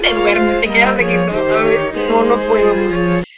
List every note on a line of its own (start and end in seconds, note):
0.00 0.33 A#3
0.00 0.65 F4
0.00 0.34 C#5
0.00 0.64 F5
0.34 0.65 G#3
0.34 0.66 C5
0.64 0.98 G3
0.64 1.31 A#3
0.64 0.96 A#4
0.64 0.96 D#5
0.96 1.31 F3
0.96 1.28 G#4
0.96 1.32 C#5
1.31 1.94 D#3
1.31 2.60 D#4
1.31 1.93 G4
1.31 1.61 C5
1.61 1.93 C#5
1.93 2.58 G#3
1.93 3.22 G#4
1.93 2.90 C5
2.60 2.90 G3
2.60 3.24 F4
2.90 3.22 F3
2.90 3.23 C#5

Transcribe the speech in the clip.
te duermes, te quedas de que todo, no, no puedo, pues.